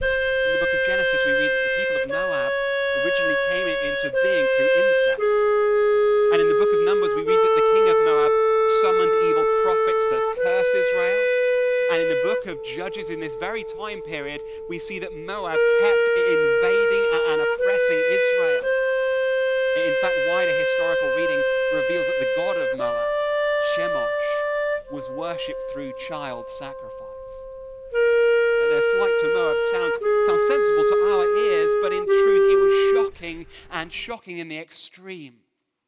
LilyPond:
\new Staff \with { instrumentName = "clarinet" } { \time 4/4 \tempo 4 = 58 c''2 cis''2 | c''4 gis'2 a'4~ | a'2 b'2 | a'2. ais'4~ |
ais'4 b'4 c''2~ | c''2 d''2 | c''2. ais'4~ | ais'4 gis'2 g'4 | }